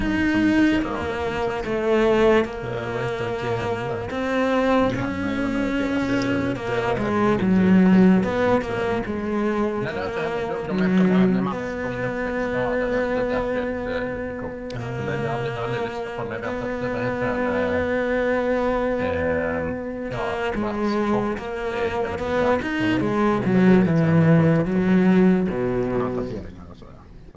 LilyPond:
\new Staff \with { instrumentName = "cello" } { \time 4/4 \tempo 4 = 73 dis'4 ais4 a4 ais4~ | ais4 c'4 cis'2 | ais8 gis8 fis4 b8 ais8 gis4 | ais4 fis4 b2~ |
b2 ais2 | b1~ | b8 ais8 gis4 ais4 b8 dis'8 | gis8 fis8 e4 fis4 b,4 | }